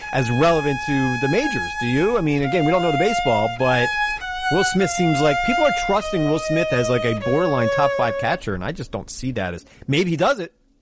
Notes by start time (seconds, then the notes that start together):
0.00 G#5
2.42 F5
3.59 G#5
4.20 F#5
4.78 F5
6.00 D#5
7.20 C#5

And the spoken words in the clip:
as relevant to the majors. Do you? I mean, again, we don't know the baseball, but Will Smith seems like people are trusting Will Smith as like a borderline top five catcher, and I just don't see that as maybe he does it,